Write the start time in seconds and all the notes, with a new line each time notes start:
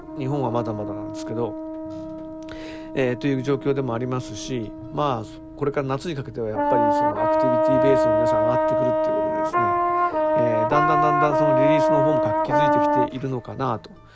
0.00 D#4
6.55 D4
7.15 D#4
9.52 F4
10.12 D#4
10.73 F4
11.30 D#4
12.50 D4